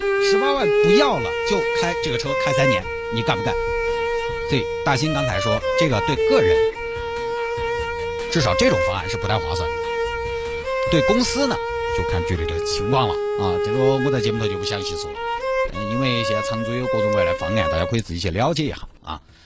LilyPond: \new Staff \with { instrumentName = "violin" } { \time 4/4 \tempo 4 = 107 g'4 gis'4 ais'2 | c''4 ais'2.~ | ais'4 dis''8 d''8 c''8 ais'8 a'4 | ais'2. c''4 |
ais'2. c''4 | ais'2 gis'2~ | gis'2. ais'8 c''8 | cis''2 c''4 cis''4 | }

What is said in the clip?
十八万不要了，就开这个车开三年，你干不干？所以大新刚才说，这个对个人，至少这种方案是不太划算的。对公司呢，就看具体的情况了啊。这个我在节目头就不详细说了，嗯，因为现在长租有各种各样的方案，大家可以自己去了解一下啊。